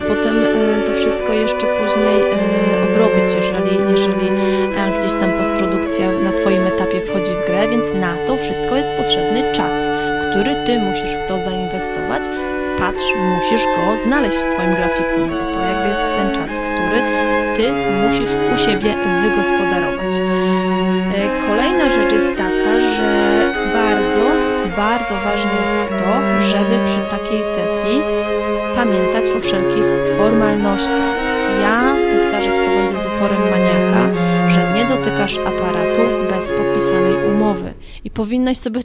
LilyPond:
<<
  \new Staff \with { instrumentName = "violin" } { \time 4/4 \tempo 4 = 51 d''1 | e''4 cis''4 d''8. fis''4~ fis''16~ | fis''2. a''4 | gis''4 fis''4 gis''4 f''8 fis''8 |
gis''4 ais''4 gis''4 fis''4~ | fis''4 f''4 e''8 dis''4.~ | dis''4 cis''4 fis''4 f''4 | dis''4 f''8. fis''16 dis''4 cis''4 | }
  \new Staff \with { instrumentName = "violin" } { \time 4/4 a'4 b'4 c''4 b'4~ | b'4 a'2.~ | a'2~ a'8 b'8 c''4 | b'4 cis''4 c''4 gis'4 |
cis''2 c''4 ais'4 | gis'4 cis''2. | c''4 gis'4 ais'4 gis'8 ais'8 | c''4 cis''4 c''4 gis'4 | }
  \new Staff \with { instrumentName = "viola" } { \time 4/4 fis'4. g'8 a'4 g'8 fis'8 | e'2 d'2~ | d'2 fis'2 | e'4. dis'16 cis'16 dis'4 cis'8 dis'8 |
f'4 fis'4 dis'8 f'8 fis'8 f'8 | dis'4 ais'2 gis'4~ | gis'8 fis'8 f'8 dis'8 cis'8 dis'8 f'8 fis'8 | gis'2 fis'4 f'4 | }
  \new Staff \with { instrumentName = "cello" } { \time 4/4 d'8 cis'8 b4 fis4 g4 | gis4 a4 d2~ | d2 d'4 dis'4 | e'4 a4 gis4 cis4 |
cis'4 fis4 c'8 cis'8 dis'8 cis'8 | c'4 ais8 gis8 g4 gis4~ | gis4 cis4 ais8 c'8 cis'4 | gis8 fis8 f8 cis8 gis4 cis4 | }
>>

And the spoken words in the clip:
potem e, to wszystko jeszcze później obrobić, jeżeli, jeżeli gdzieś tam postprodukcja na Twoim etapie wchodzi w grę, więc na to wszystko jest potrzebny czas, który Ty musisz w to zainwestować patrz, musisz go znaleźć w swoim grafiku, no bo to jakby jest ten czas, który ty musisz u siebie wygospodarować. E, kolejna rzecz jest taka, że bardzo, bardzo ważne jest to, żeby przy takiej sesji pamiętać o wszelkich formalnościach. Ja powtarzać to będę z uporem maniaka, że nie dotykasz aparatu bez podpisanej umowy i powinnaś sobie